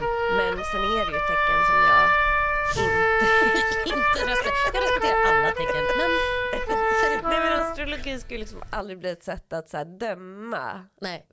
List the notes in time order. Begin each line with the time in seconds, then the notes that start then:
0.00 A#4
0.57 D#5
1.12 D5
2.76 A4
3.89 D5
4.18 B4
4.43 C#5
4.73 B4
4.99 A4
5.56 B4
6.67 A4
7.22 E4